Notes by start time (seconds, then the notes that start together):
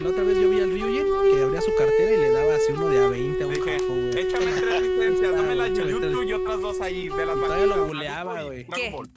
0.00 F#4
0.79 G4
1.57 A4
2.75 G4
3.15 F#4
7.10 G4